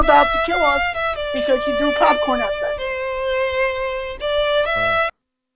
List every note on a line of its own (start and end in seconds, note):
0.02 0.48 E5
0.48 0.94 F5
0.94 1.15 E5
1.15 2.78 D5
2.78 4.17 C5
4.20 4.65 D5
4.65 5.10 E5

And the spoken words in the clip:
about to kill us because you threw popcorn at them. Uh,